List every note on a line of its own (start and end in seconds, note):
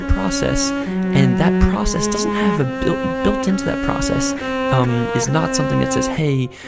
0.00 0.85 C#4
0.85 1.74 F#3
1.74 2.59 G#3
2.59 3.48 C4
3.50 4.38 C#4
4.40 4.84 C4
4.85 5.27 A#3
5.27 6.15 C4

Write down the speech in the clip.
process, and that process doesn't have a built built into that process um, is not something that says, "Hey,